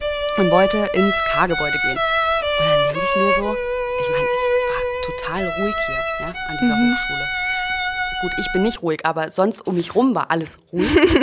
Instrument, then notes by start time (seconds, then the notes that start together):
violin
0.00 D5
0.95 E5
1.50 F#5
1.95 E5
2.42 D5
2.94 C#5
3.41 B4
5.37 E5
6.33 F#5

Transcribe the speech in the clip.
und wollte ins K-Gebäude gehen. Und dann denke ich mir so, ich meine, es war total ruhig hier, ja, an dieser Hochschule. Gut, ich bin nicht ruhig, aber sonst um mich rum war alles ruhig.